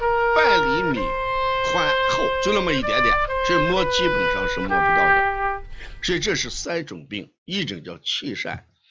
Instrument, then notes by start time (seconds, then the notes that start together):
oboe
0.00 A#4
0.95 C5
2.82 D5
3.28 C5
3.75 B4
4.69 G4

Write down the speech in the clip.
半厘米宽厚，就那么一点点，所以摸基本上是摸不到的。所以这是三种病，一种叫气疝，